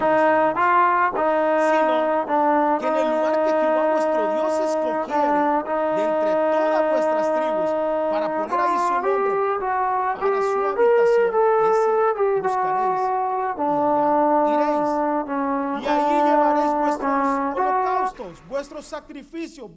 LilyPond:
\new Staff \with { instrumentName = "trombone" } { \time 4/4 \tempo 4 = 106 dis'4 f'4 dis'2 | d'4 dis'2.~ | dis'4 d'4 dis'2~ | dis'2. f'4 |
g'4 fis'4 g'4 ais'4 | a'4. g'8 fis'2 | d'2. cis'4 | d'2 cis'4 fis'4 | }